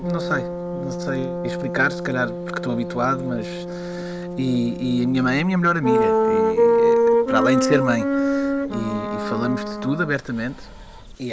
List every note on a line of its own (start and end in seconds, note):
0.00 5.78 F3
5.82 6.55 A3
6.55 7.25 A#3
7.25 7.96 C4
7.96 8.68 C#4
8.69 10.13 G#3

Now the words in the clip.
não sei, não sei explicar, se calhar porque estou habituado, mas. E, e a minha mãe é a minha melhor amiga, e, para além de ser mãe. E, e falamos de tudo abertamente. E